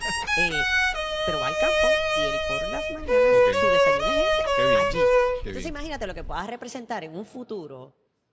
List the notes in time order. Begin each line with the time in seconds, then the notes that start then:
0.00 A#5
0.26 G#5
0.50 F#5
0.94 D#5
3.07 B4
3.52 C#5
3.99 D#5
4.46 C#5
4.93 B4